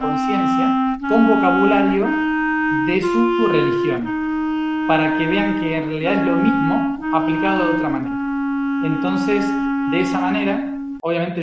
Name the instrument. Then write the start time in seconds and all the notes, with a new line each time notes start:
clarinet
0.00 C4
1.00 C#4
2.00 D#4
2.99 F4
4.02 D#4
6.00 C#4
6.98 D#4
8.00 C#4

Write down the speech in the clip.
conciencia con vocabulario de su religión, para que vean que en realidad es lo mismo aplicado de otra manera. Entonces, de esa manera, obviamente